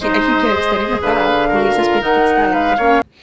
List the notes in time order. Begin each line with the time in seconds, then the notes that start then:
0.00 G#3 D#4 C5 D#5
0.47 G#4
1.01 D3 B4 F5
1.48 F#4 A#4
1.75 F4
2.00 D#3 D#4 F#5
2.51 G#3 B4 F5
2.77 A#3 C#4 C#5